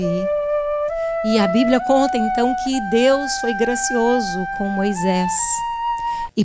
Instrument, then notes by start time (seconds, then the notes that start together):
flute
0.00 D5
0.89 E5
1.78 F#5
2.71 G5
4.94 A5
5.37 A#5